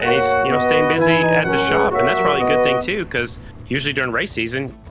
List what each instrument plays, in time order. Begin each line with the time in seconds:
0.00 tuba A#3, trombone F#4, horn C#5, trumpet F#5
0.48 tuba B3, horn B4, trumpet D#5
0.95 tuba E3, trombone E4, trumpet G#5
1.21 trombone D#4
1.43 tuba F#3, trombone C#4, horn A#4, trumpet F#5
1.67 tuba G#3, horn B4
1.90 tuba A#3, trombone F#4, horn C#5, trumpet E5
2.16 tuba F#3, horn A#4
2.37 tuba B3, horn B4, trumpet D#5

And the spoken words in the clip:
and he's you know staying busy at the shop and that's probably a good thing too because usually during race season